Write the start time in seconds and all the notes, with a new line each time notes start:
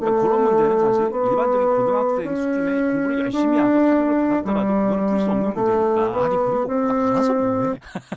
0.00 A3
1.11 B3
2.23 C#4
3.32 D4
4.44 G3
5.55 A3
6.11 B3
6.66 C4